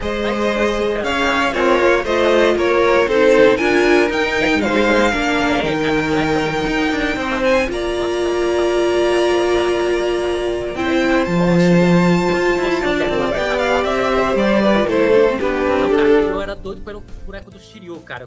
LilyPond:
<<
  \new Staff \with { instrumentName = "violin" } { \time 4/4 \tempo 4 = 117 dis''2 f''4 cis''4 | dis''4 cis''4 c''4 gis''4 | g''4 f''2 g''4~ | g''2~ g''8 gis''8 ais''4~ |
ais''1~ | ais''4 g''4 a''2~ | a''2 g''8 f''8 e''4 | d''4 c''4 b'4 a'4 | }
  \new Staff \with { instrumentName = "violin" } { \time 4/4 c''2 cis''4 f'4 | c''4 ais'4 a'4 ais'4~ | ais'4 c''4 ais'2~ | ais'2 c''4 d''4~ |
d''1~ | d''4 c''2.~ | c''4 d''2~ d''8 c''8~ | c''8 b'8 a'4 g'2 | }
  \new Staff \with { instrumentName = "viola" } { \time 4/4 gis'2. ais'4 | f'2 dis'4 f'4 | dis'2 d'4 dis'4~ | dis'2. f'4~ |
f'1~ | f'4 e'4 f'2~ | f'2 g'2~ | g'8. f'16 e'8 d'16 c'16 d'2 | }
  \new Staff \with { instrumentName = "cello" } { \time 4/4 gis2 cis'4 c'8 ais8 | a4 ais4 c'4 d'4 | dis'4 gis4 ais4 dis4~ | dis4 dis'8 d'8 c'4 ais4~ |
ais1~ | ais4 c'4 f2 | f'8 e'8 d'8 c'8 b4 c'4 | g4 a4 b8 c'8 d'4 | }
>>